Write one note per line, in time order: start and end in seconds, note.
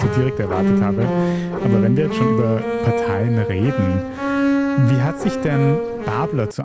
0.00 0.51 G#3
0.54 1.02 G3
1.02 1.54 F3
1.59 2.09 G3
2.09 2.59 A3
2.59 3.64 A#3
3.65 4.16 C4
4.16 5.20 C#4
5.24 5.50 C4
5.50 6.00 A#3
6.00 6.51 G#3